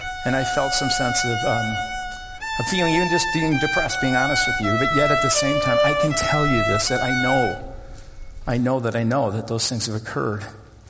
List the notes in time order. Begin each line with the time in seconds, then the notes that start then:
0.00 F#5
2.40 A5
3.51 G5
3.89 F#5
4.63 E5
5.34 D5
6.10 E5
6.86 F#5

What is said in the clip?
and I felt some sense of, um, of feeling even just being depressed, being honest with you. But yet at the same time, I can tell you this, that I know I know that I know that those things have occurred